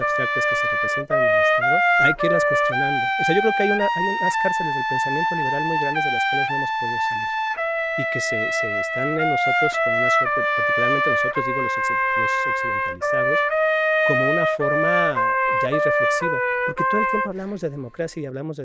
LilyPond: \new Staff \with { instrumentName = "trumpet" } { \time 4/4 \tempo 4 = 111 d''2 dis''4 f''4 | d''4 g''2 ais''4 | a''2. g''4 | a''2 e''2~ |
e''4 f''4 e''4 d''4~ | d''4 c''2. | d''4 dis''2 d''4 | c''4 d''4 b'4 c''4 | }